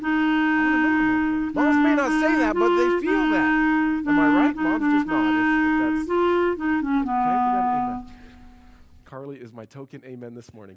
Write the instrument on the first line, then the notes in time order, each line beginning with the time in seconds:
clarinet
0.00 D#4
1.52 D4
2.02 D#4
2.52 F4
3.03 D#4
4.02 D4
4.53 D#4
4.79 D4
5.04 D#4
6.06 F4
6.56 D#4
6.81 C#4
7.03 B3